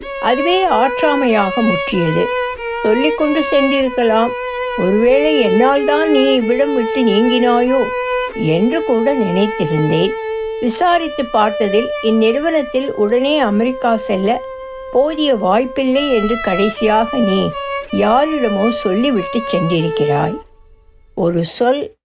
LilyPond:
\new Staff \with { instrumentName = "violin" } { \time 4/4 \tempo 4 = 94 cis''4 b'4 cis''4 b'4 | ais'4 cis''4 b'2 | a'4 gis'4 a'2 | b'4 a'2.~ |
a'4 d''2. | c''1~ | c''4 e''4~ e''16 d''4~ d''16 cis''8 | d''2 cis''4 a'4 | }